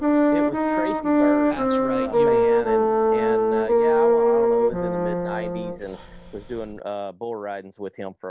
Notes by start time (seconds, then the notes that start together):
0.00 D4
0.52 D#4
1.02 D4
1.56 C4
2.11 A#3
2.63 A3
3.67 A#3
4.71 F3